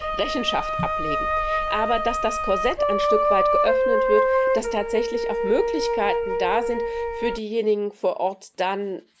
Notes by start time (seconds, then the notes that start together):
0.00 D#5
2.77 D5
3.67 C5
4.62 A#4